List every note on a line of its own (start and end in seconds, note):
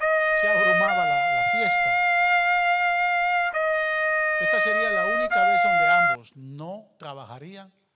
0.00 0.87 D#5
0.87 3.52 F5
3.53 5.29 D#5
5.30 6.15 F5